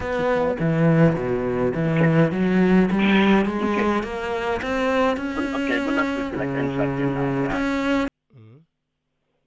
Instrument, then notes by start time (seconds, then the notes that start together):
cello
0.00 B3
0.59 E3
1.15 B2
1.74 E3
2.31 F#3
2.91 G3
3.45 G#3
4.03 A#3
4.62 C4
5.17 C#4
6.35 C#3
7.52 C#4